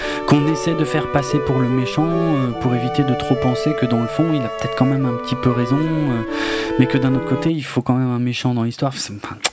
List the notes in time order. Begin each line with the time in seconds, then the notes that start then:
0.00 D4 F#4 A4 D5
0.42 C#4
0.83 B3 B4
1.27 A3
1.67 G3 G4
2.10 F#3 C#5
2.48 E3 A4 D5 F#5
2.92 D3
3.33 A3 E5
4.12 C#5
4.99 B3 B4 D5
5.42 G#4
5.61 F#4
5.81 C#4 E4 C#5
6.26 D4 A4
6.64 E4 B4
7.07 E3 D4 G#4